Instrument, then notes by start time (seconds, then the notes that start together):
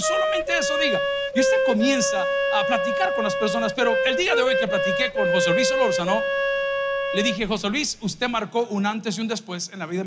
clarinet
0.00 D#5
0.46 C#5
1.33 C5
1.78 C#5
3.77 C5
4.27 A#4
4.44 C5
4.67 C#5
5.14 C5
6.05 C#5